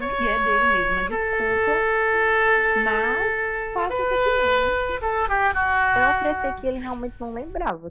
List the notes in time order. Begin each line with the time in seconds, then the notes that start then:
0.00 C#5
1.10 A4
3.89 B4
5.01 A4
5.29 G4
5.54 F#4